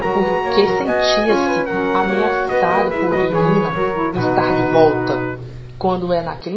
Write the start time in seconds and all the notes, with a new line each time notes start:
0.00 F#3 F#4 A#4 A#5
0.20 G#3 B4
0.44 A#3 C#5
0.65 F#3 A#4
0.84 B3 D#5 G#5
1.24 C#4 F4 C#5
1.47 B4
1.65 F#3 C#4 A#4 F#5
2.06 A#3 F#4 C#5
2.48 B3 B4 D#5
2.71 A#3
2.90 G#3 E4 E5
3.11 F#3 F#4 D#5
3.29 E3 G#4 C#5
3.74 F#3 F#4 A#4
3.93 E4
4.13 B2 D#4 F#4 B4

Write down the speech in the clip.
por que sentia-se ameaçado por Irina estar de volta. Quando é naquele